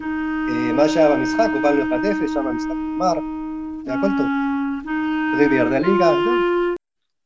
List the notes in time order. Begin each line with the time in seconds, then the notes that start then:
0.00 D#4
3.85 C#4
4.84 D#4
5.80 F4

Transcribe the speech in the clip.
אה, מה שהיה במשחק, הובלנו 1-0, שם המשחק נגמר, והכל טוב. ריבי ירדה ליגה, זהו.